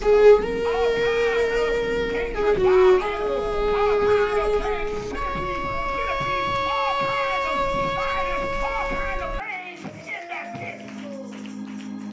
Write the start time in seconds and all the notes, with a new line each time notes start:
0.02 G#4
0.42 A#4
2.35 G#4
2.57 F#4
3.00 G#4
5.14 C#5